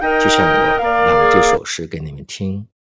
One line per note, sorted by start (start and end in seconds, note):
0.00 0.79 D#4
0.00 1.16 A#4
0.00 0.81 D#5
0.00 0.78 G5
0.78 1.58 A#3
0.78 1.58 D5
0.78 1.57 F5
1.16 1.56 G#4